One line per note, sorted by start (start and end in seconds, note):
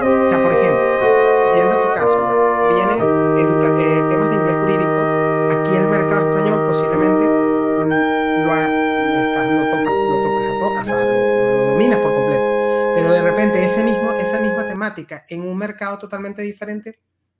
0.00 0.49 C4
0.00 1.00 G4
0.00 1.97 C5
0.00 1.98 D#5
0.50 0.99 A#3
1.00 1.98 A3
1.00 1.99 F#4
1.98 2.97 A#3
1.98 2.98 F4
1.98 10.83 A#4
1.98 2.96 D5
2.98 6.92 D#3
2.98 7.88 G4
2.98 7.89 D#5
6.93 9.86 D#4
7.88 14.76 D#4
7.88 9.84 G5
9.84 10.84 G3
9.84 10.83 A#5
10.84 14.76 G#3
10.84 14.76 C5
10.84 14.76 G#5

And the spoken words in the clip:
O sea, por ejemplo, yendo a tu caso, Lola, viene eh, temas de inglés jurídico, aquí el mercado español posiblemente mm, lo, estás, lo topas, lo topas a todo, o sea, lo, lo, dominas por completo. Pero de repente ese mismo, esa misma temática en un mercado totalmente diferente